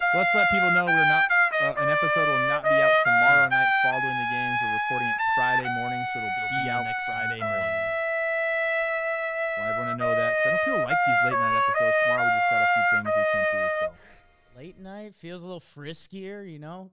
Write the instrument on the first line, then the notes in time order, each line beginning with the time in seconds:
trumpet
0.00 F5
0.86 G5
1.29 F5
1.51 D#5
1.75 D5
2.63 D#5
3.05 F5
3.50 G5
3.92 G#5
5.18 A5
5.64 F#5
7.39 E5
9.99 D#5
10.89 F5
11.30 C#5
11.74 D#5
12.17 F5
13.05 D#5